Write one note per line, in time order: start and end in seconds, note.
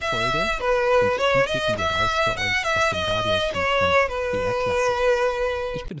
0.01 0.60 E5
0.60 1.18 B4
1.18 1.46 C#5
1.46 1.75 D#5
1.78 2.36 E5
2.36 2.63 F#5
2.63 2.92 E5
2.92 3.51 D#5
3.54 4.08 C#5
4.08 5.84 B4